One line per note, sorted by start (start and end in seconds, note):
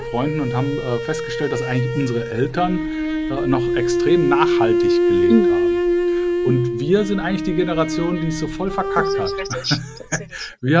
0.00 2.54 A#4
2.54 3.36 D#4
3.36 6.95 F4
6.97 8.66 D#4
8.67 9.52 G4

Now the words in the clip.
Freunden und haben äh, festgestellt, dass eigentlich unsere Eltern äh, noch extrem nachhaltig gelebt mhm. haben. Und wir sind eigentlich die Generation, die es so voll verkackt hat. Richtig, wir,